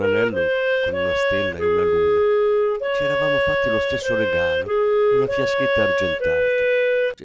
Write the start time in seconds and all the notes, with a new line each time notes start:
0.00 A#4
0.32 C5
0.92 C#5
1.58 G#4
2.80 C#5
4.02 C5
4.66 G#4
5.27 C#5
6.20 B4